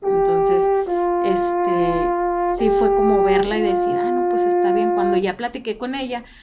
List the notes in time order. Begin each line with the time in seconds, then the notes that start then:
0.02 G4
0.86 F4
2.58 G4
3.50 F4